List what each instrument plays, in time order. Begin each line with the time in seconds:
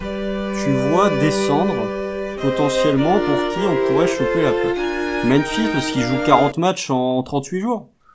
0.00 cello G3, viola G4, violin B4 D5
2.36 cello C4, violin C5 D#5
2.96 cello D4, viola F4, violin A#4 D5
3.55 cello E4, viola G4, violin C5
4.16 cello F4, viola F4, violin A4
4.75 cello D4, violin A#4 G#5
5.35 cello D#4, viola D#4, violin G5
5.92 cello A#3, viola D4, violin F5
6.25 violin G#4